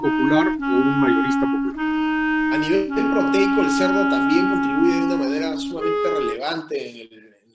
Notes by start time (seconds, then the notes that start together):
0.00 D#4
0.57 C#4
1.74 D#4
2.86 C#4
5.78 G#4